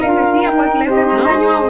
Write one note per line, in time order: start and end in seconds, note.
0.00 0.44 D4
0.00 0.45 F4
0.00 0.84 A#4
0.00 0.43 F5
0.44 0.85 D#4
0.44 0.86 D#4
0.44 0.86 G5
0.85 1.26 C4
0.85 1.28 G4
0.85 1.69 C5
0.85 1.69 D#5
1.27 1.69 G#3
1.27 1.69 G#4